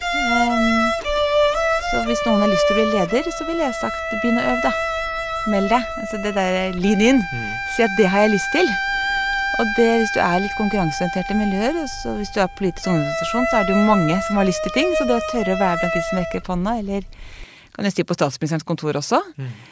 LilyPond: \new Staff \with { instrumentName = "violin" } { \time 4/4 \tempo 4 = 117 f''4 e''4 d''4 e''8 f''8 | d''2 e''2~ | e''1~ | e''4~ e''16 g''2~ g''8.~ |
g''1~ | g''1~ | g''4 e''2. | dis''2 e''2 | }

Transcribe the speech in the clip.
Ehm, så hvis noen har lyst til å bli leder, så ville jeg sagt begynn å øve, da. Meld deg. Altså det der lean in. Mm. Si at det har jeg lyst til. Og det, hvis du er litt konkurranseorienterte miljøer, så hvis du er politisk ungdomsorganisasjon, så er det jo mange som har lyst til ting. Så det å tørre å være blant de som rekker opp hånda, eller kan jeg si på statsministerens kontor også, mm.